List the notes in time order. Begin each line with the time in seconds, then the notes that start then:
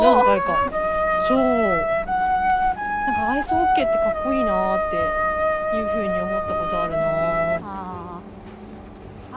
0.01 B4
0.34 C#5
0.71 D#5
1.36 E5
2.05 F#5
2.75 G#5
3.46 F#5
3.79 E5
4.13 D#5
6.89 E5